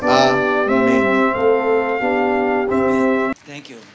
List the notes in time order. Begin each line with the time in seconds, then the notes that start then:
0.00 B3 D4 G4 D5
0.67 C4 E5
1.34 A3 A4 F5
1.98 B3 D4 G4
2.68 C4 E5